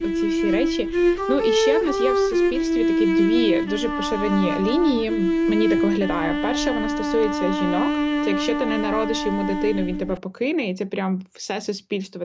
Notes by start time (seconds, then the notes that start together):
0.00 E4
0.93 F4
1.17 G4
1.39 A4
1.86 G4
2.31 F4
2.53 E4
3.66 D4
5.08 E4
6.00 D4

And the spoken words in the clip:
Оці всі речі. Ну і ще в нас є в суспільстві такі дві дуже поширені лінії. Мені так виглядає. Перша вона стосується жінок. Це якщо ти не народиш йому дитину, він тебе покине, і це прям все суспільство